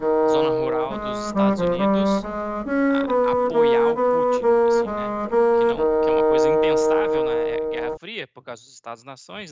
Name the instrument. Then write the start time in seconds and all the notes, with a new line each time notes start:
bassoon
0.00 D#3
0.89 G#3
1.34 G3
1.57 F3
1.77 G3
2.22 G#3
2.65 C#4
3.06 B3
3.53 A#3
3.94 B3
4.42 A#3
4.84 G#3
5.30 A#3
5.76 D#3